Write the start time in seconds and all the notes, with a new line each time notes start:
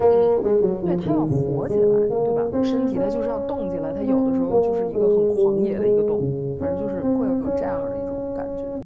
0.00 A#3
0.43 G#3
0.61 F#3
0.82 F3
1.05 D#3
1.29 C#3
1.68 G#3
2.10 A#3
2.52 C4
2.95 C#4
4.06 C4
4.50 A#3
4.93 G#3
5.35 G3
5.77 G#3
6.19 C#3
6.60 C#4
7.01 C4
7.44 C#4